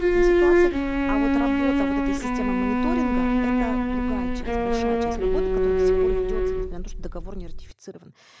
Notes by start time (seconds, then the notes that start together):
0.00 F4
0.71 C#4
2.21 B3
4.46 A#3
5.20 F#3